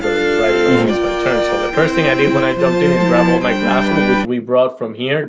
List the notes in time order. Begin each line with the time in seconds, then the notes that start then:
0.00 D4 F4 A4 F5
0.46 C4
0.87 A#3 D5 G5
1.72 C4 E4 C5
2.56 F3 F4 A5
3.01 E4
3.40 G3 D4 G5
3.83 B4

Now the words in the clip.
gonna do right. You know, Mm-hmm. when it's my turn. So the first thing I did when I jumped in is grab all my glassware, which we brought from here.